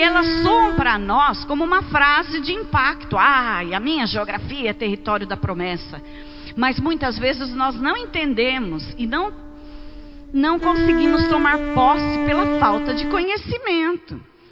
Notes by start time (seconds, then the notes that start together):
0.00 E4
0.88 D4
10.60 E4
11.50 D4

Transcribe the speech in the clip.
elas soam para nós como uma frase de impacto. Ah, a minha geografia é território da promessa. Mas muitas vezes nós não entendemos e não, não conseguimos tomar posse pela falta de conhecimento.